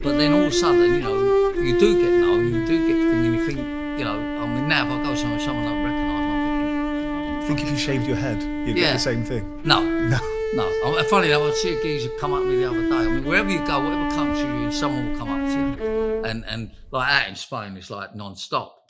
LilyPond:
\new Staff \with { instrumentName = "viola" } { \time 4/4 \tempo 4 = 118 d'4 f'4 g'4 f'4~ | f'4 e'2 d'4~ | d'1~ | d'1~ |
d'2. e'4 | a'1 | fis'4 e'4 d'2~ | d'2 cis'4 a4 | }